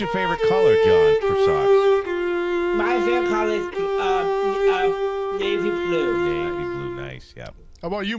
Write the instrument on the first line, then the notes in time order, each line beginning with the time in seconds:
violin
0.00 A#4
0.38 A4
1.21 G4
2.05 F4
3.73 G4
5.42 F4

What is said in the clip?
your favorite color, John, for socks? My favorite color is uh, uh, navy blue. Navy blue, nice. Yeah. How about you,